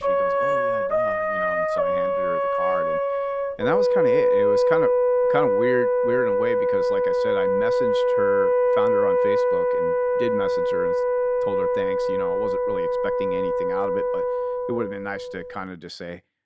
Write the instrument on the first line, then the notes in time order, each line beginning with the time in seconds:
horn
0.01 C#5
0.90 D#5
1.77 C#5
3.59 B4